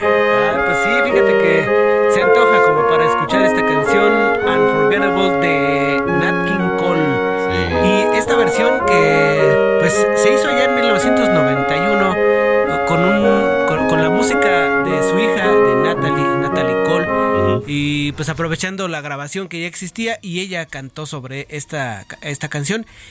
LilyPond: <<
  \new Staff \with { instrumentName = "trumpet" } { \time 4/4 \tempo 4 = 109 dis''4 f''4 dis''2 | f''4 cis''4 dis''4 f''4 | fis''4 f''2 gis''4 | fis''2 gis''4 fis''4 |
f''4 dis''2 f''4 | fis''4 f''4 dis''4 f''4 | fis''4 gis''8 fis''8 f''4 dis''4~ | dis''4 cis''4 dis''2 | }
  \new Staff \with { instrumentName = "horn" } { \time 4/4 c''4 cis''2 c''4~ | c''4 ais'4 gis'2~ | gis'1 | ais'2 gis'4 ais'8 c''8 |
cis''2 c''4 cis''4 | dis''4 cis''4 c''4 cis''4~ | cis''4 gis'2 ais'4 | gis'8 fis'8 f'4 ais'4 gis'8 fis'8 | }
  \new Staff \with { instrumentName = "trombone" } { \time 4/4 gis'2 ais'4 gis'4 | f'2 dis'4 cis'4 | c'4 cis'2.~ | cis'2 dis'4 cis'8 dis'8 |
f'8 cis'8 ais'4 gis'2~ | gis'1 | cis'4 dis'4 cis'2 | c'4 cis'2 c'4 | }
  \new Staff \with { instrumentName = "tuba" } { \time 4/4 gis4 cis'4 g4 gis4 | a4 ais4 c'4 ais4 | gis4 cis'2 f4 | fis2 b4 ais4 |
gis4 g4 gis4 cis'4 | c'4 cis'4 gis4 cis'4 | ais4 c'4 cis'4 fis4 | gis4 cis4 fis4 gis4 | }
>>